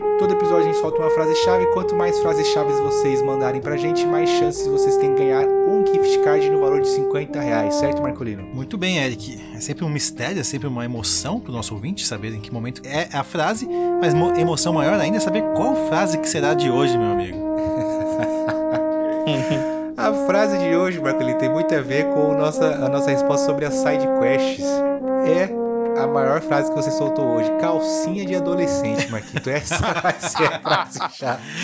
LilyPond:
\new Staff \with { instrumentName = "horn" } { \time 4/4 \tempo 4 = 66 gis'4 ais'4 gis'2 | f'4 g'2. | d'4 dis'2.~ | dis'2. f'4 |
dis'2 f'4 dis'4~ | dis'2 cis'4 dis'4 | cis'8. c'16 cis'4 c'4 cis'8 c'8 | ais4 dis'2 cis'4 | }